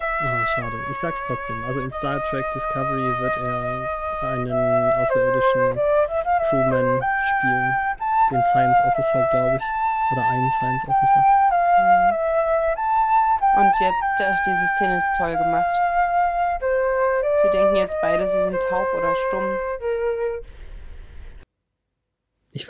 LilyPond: \new Staff \with { instrumentName = "flute" } { \time 4/4 \tempo 4 = 94 e''4 cis''2 dis''4~ | dis''2. e''4 | c''4 d''8 e''16 f''16 e''8 c''8 g''4~ | g''8 a''8 f''4 e''4 a''4~ |
a''4 g''4 f''4 e''4 | a''4 g''8 a''16 ais''16 g''2 | f''2 c''4 d''4 | dis''8 d''8 c''2 ais'4 | }